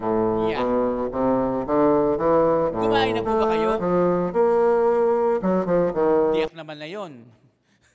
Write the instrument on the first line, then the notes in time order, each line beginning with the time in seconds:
bassoon
0.00 A2
0.54 B2
1.11 C3
1.66 D3
2.17 E3
2.71 A2
3.24 A3
3.79 F3
4.32 A#3
5.42 F#3
5.65 F3
5.93 D#3